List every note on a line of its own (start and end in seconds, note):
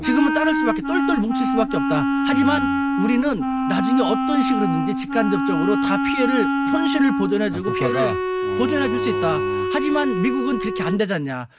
0.00 0.80 D#4
0.80 1.22 C#4
1.26 1.66 C4
1.66 3.35 C#4
3.37 5.06 C4
5.06 7.59 C#4
7.60 10.98 F#4